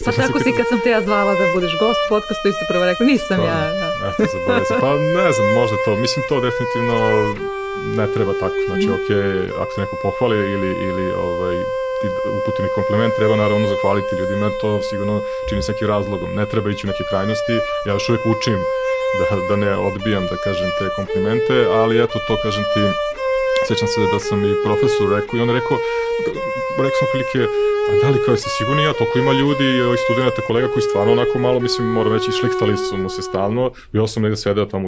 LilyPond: \new Staff \with { instrumentName = "violin" } { \time 4/4 \tempo 4 = 57 ais'4 c''8 d''8 dis''4 d''4 | c''2 b'4 g'4~ | g'4 c''2.~ | c''1 |
d''4 c''2 d''4 | a'4 d''4 c''8 ais'8 gis'4 | ais'4 c''4 gis'4 cis''8 ais'8 | c''4 gis'4 fis'2 | }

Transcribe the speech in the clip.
Pa tako si kad sam te ja zvala da budeš gost u podcastu, isto prvo rekao, nisam Stvarno, ja. Da. Eto, zaboravio se. Pa ne znam, možda to, mislim to definitivno ne treba tako. Znači, mm -hmm. ok, ako te neko pohvali ili, ili ovaj, ti uputi neki komplement, treba naravno zahvaliti ljudima, jer to sigurno čini se nekim razlogom. Ne treba ići u neke krajnosti, ja još uvijek učim da, da ne odbijam, da kažem, te komplimente, ali eto, to kažem ti, Sjećam se da sam i profesor rekao i on rekao, rekao sam prilike, a da li kao se sigurni ja, toliko ima ljudi i studenta, kolega koji stvarno onako malo, mislim, moram reći, šliktali su mu se stalno, ja sam negde sedeo tamo